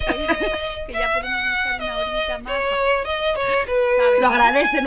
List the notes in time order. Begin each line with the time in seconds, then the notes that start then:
0.00 D#5
0.93 E5
1.22 F#5
1.79 D#5
2.47 C#5
3.04 D#5
3.35 C#5
3.67 B4
4.28 G#5